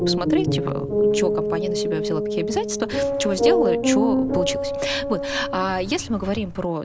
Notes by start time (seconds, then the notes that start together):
0.00 F3
0.22 D#3
0.46 C#3
0.89 G#3
2.92 C#4
3.39 A#3
3.82 C4
4.29 C#4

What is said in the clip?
посмотреть, типа, чего компания на себя взяла, какие обязательства, чего сделала, что получилось. Вот. А если мы говорим про